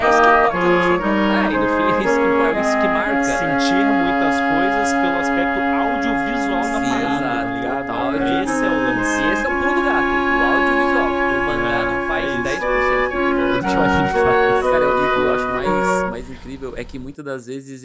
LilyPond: <<
  \new Staff \with { instrumentName = "flute" } { \time 4/4 \tempo 4 = 119 dis''4 cis''2 c''4 | cis''4 dis''4 f''2~ | f''1~ | f''1~ |
f''16 fis''8 gis''2.~ gis''16~ | gis''1~ | gis''2. fis''4~ | fis''4 dis''2 cis''4 | }
  \new Staff \with { instrumentName = "oboe" } { \time 4/4 g'4 gis'4 ais'4 gis'4~ | gis'1~ | gis'1~ | gis'1~ |
gis'4.~ gis'16 c''4 cis''4~ cis''16~ | cis''1~ | cis''4 d''4 cis''8 b'8 ais'4 | cis''4 b'2 ais'4 | }
  \new Staff \with { instrumentName = "clarinet" } { \time 4/4 ais4 f'4 dis'2 | cis'4 c'4 cis'2~ | cis'1~ | cis'1~ |
cis'8. dis'2 f'4~ f'16~ | f'1~ | f'4 fis'4 f'4 cis'4 | fis'1 | }
  \new Staff \with { instrumentName = "bassoon" } { \time 4/4 dis4 f4 g4 gis4 | ais4 gis4 cis'2 | cis1~ | cis2.~ cis8. cis'16~ |
cis'8. c'4 gis4 cis'4~ cis'16~ | cis'1~ | cis'4 b4 cis'4 fis4 | ais4 b4 b,4 fis4 | }
>>